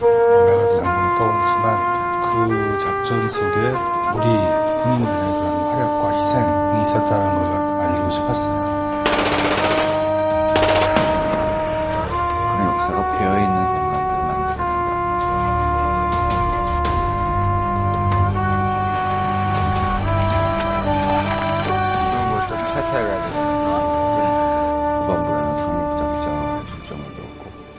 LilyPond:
\new Staff \with { instrumentName = "trombone" } { \time 4/4 \tempo 4 = 72 ais4 f'2 g'4 | gis'8 f'8 dis'4 d'2~ | d'2.~ d'8 dis'8~ | dis'2~ dis'8 f'4 fis'8~ |
fis'4. f'2~ f'8~ | f'2 fis'2 | e'4 d'8 e'8 fis'4 e'4 | d'1 | }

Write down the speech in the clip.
뭐 맥아더 장군이 떠오르지만 그 작전 속에 우리 군인들의 그런 활약과 희생이 있었다는 걸 알리고 싶었어요. 그런 역사가 배어있는 공간들을 만들어야 된다. 이건 뭐좀 탈퇴해야 되잖아. 후반부에는 상륙작전에 중점을 두었고